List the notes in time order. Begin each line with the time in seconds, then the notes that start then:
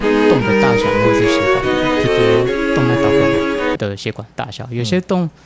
0.00 G#3 B3 D#4 G#4
0.39 G3 D#4 A#4
0.80 G#3 B4
1.02 E4 G#4
1.21 A#3 C#5
1.43 F#4
1.62 B3 D#4 D#5
1.82 B4
1.94 G#4
2.03 C4 F#4 A4
2.45 C#4 G#4 C#5
2.56 E4
2.93 C#3
3.39 C#4
3.58 B3 D#4